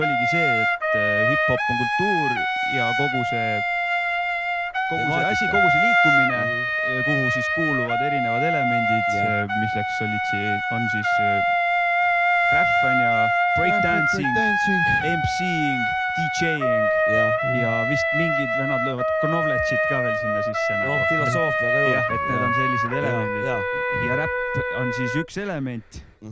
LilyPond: \new Staff \with { instrumentName = "trumpet" } { \time 4/4 \tempo 4 = 76 f''4 dis''4 gis''4 fis''4 | f''2 fis''4 f''4 | dis''2 f''2 | fis''2 f''2~ |
f''2 gis''4 fis''4~ | fis''4 dis''4 e''2 | dis''2 e''4 dis''4 | cis''4 b'2. | }